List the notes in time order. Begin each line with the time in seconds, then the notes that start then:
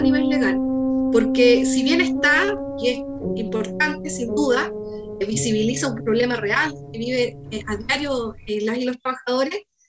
0.00 C4
2.14 C#4
3.23 F#3
4.27 G#3
5.33 C#3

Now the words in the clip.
nivel legal. Porque si bien está, y es importante sin duda, eh, visibiliza un problema real que vive a diario las y los trabajadores,